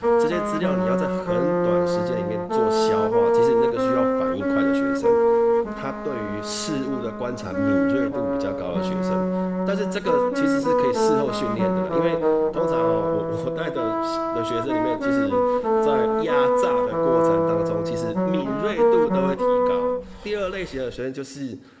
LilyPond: \new Staff \with { instrumentName = "bassoon" } { \time 4/4 \tempo 4 = 96 ais8 gis8 fis4 f2 | a4 ais4 c'4 cis'4 | ais4 gis2. | cis'4 cis4 fis2 |
b8 cis'8 b8 a8 gis8 fis8 e8 dis8 | e2 e'4. dis'8 | cis'8 b8 a4 b4 e4~ | e4 fis8 gis8 ais8 fis8 b4 | }